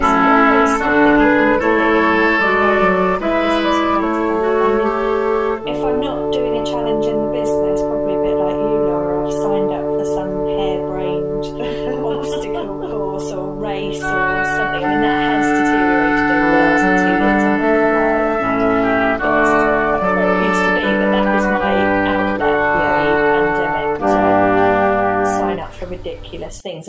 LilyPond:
<<
  \new Staff \with { instrumentName = "flute" } { \time 4/4 \tempo 4 = 75 a'4. b'8 cis''4 d''4 | e''8 d''8 cis''2 d''4~ | d''1~ | d''1~ |
d''2~ d''8 fis''4.~ | fis''2 e''2 | d''2 b'2 | a'2 g'2 | }
  \new Staff \with { instrumentName = "oboe" } { \time 4/4 e'4 fis'8 gis'8 a'2 | b'4 a'2.~ | a'1~ | a'1~ |
a'4. fis'4 a'4.~ | a'2.~ a'8 g'8 | fis'4 a'4. g'16 fis'16 g'4 | fis'2 d'2 | }
  \new Staff \with { instrumentName = "clarinet" } { \time 4/4 cis'4 d'4 e'4 fis'4 | e'4. fis'8 g'4 fis'4~ | fis'1~ | fis'1~ |
fis'2~ fis'8 d'4.~ | d'2. cis'4 | a4 d'2.~ | d'2 ais2 | }
  \new Staff \with { instrumentName = "bassoon" } { \time 4/4 a4 d4 a4 gis8 fis8 | gis4 a2 d4~ | d1~ | d1~ |
d1~ | d8 e8 fis8 g8 a4 a,4 | d4 fis4 g4 g,4 | d2 g,2 | }
>>